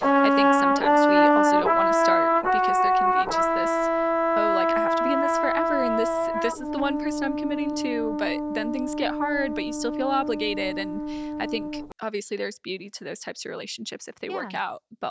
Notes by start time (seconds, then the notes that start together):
0.02 C#4
0.82 D4
1.66 E4
2.44 F#4
3.29 E4
6.55 D4